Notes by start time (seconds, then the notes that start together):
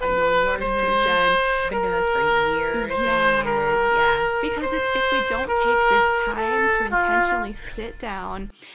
0.00 B4
0.60 C5
1.72 A#4
2.88 C5
3.45 A#4
4.62 C5
5.47 A#4
6.35 A4
6.90 F4